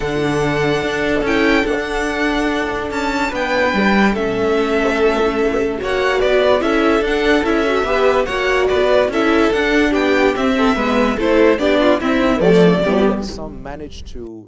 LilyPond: <<
  \new Staff \with { instrumentName = "violin" } { \time 4/4 \tempo 4 = 145 fis''2. g''4 | fis''2. a''4 | g''2 e''2~ | e''2 fis''4 d''4 |
e''4 fis''4 e''2 | fis''4 d''4 e''4 fis''4 | g''4 e''2 c''4 | d''4 e''4 d''2 | }
  \new Staff \with { instrumentName = "violin" } { \time 4/4 a'1~ | a'1 | b'2 a'2~ | a'2 cis''4 b'4 |
a'2. b'4 | cis''4 b'4 a'2 | g'4. a'8 b'4 a'4 | g'8 f'8 e'4 a'4 g'4 | }
  \new Staff \with { instrumentName = "viola" } { \time 4/4 d'2. e'4 | d'1~ | d'2 cis'2~ | cis'2 fis'2 |
e'4 d'4 e'8 fis'8 g'4 | fis'2 e'4 d'4~ | d'4 c'4 b4 e'4 | d'4 c'4 a4 b4 | }
  \new Staff \with { instrumentName = "cello" } { \time 4/4 d2 d'4 cis'4 | d'2. cis'4 | b4 g4 a2~ | a2 ais4 b4 |
cis'4 d'4 cis'4 b4 | ais4 b4 cis'4 d'4 | b4 c'4 gis4 a4 | b4 c'4 f4 g4 | }
>>